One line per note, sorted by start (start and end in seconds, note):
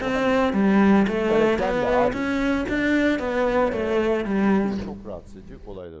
0.00 0.53 C4
0.53 1.06 G3
1.07 1.59 A3
1.59 2.12 B3
2.12 2.65 C#4
2.68 3.19 D4
3.19 3.72 B3
3.72 4.24 A3
4.24 4.77 G3